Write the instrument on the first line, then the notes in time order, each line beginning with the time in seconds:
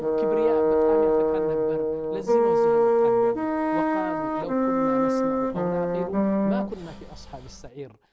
bassoon
0.00 D#3
2.25 A#3
3.34 D#4
4.47 C4
5.53 F3
6.12 G3